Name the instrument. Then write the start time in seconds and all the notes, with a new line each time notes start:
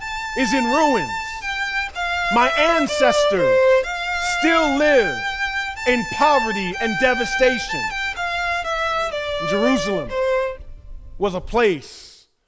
violin
0.00 A5
1.41 G5
1.95 F5
2.38 E5
2.88 D5
3.37 C5
3.83 F5
4.81 G5
5.76 A5
6.73 G5
7.68 A5
7.90 G5
8.16 F5
8.64 E5
9.11 D5
10.09 C5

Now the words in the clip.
is in ruins. My ancestors still live in poverty and devastation. And Jerusalem was a place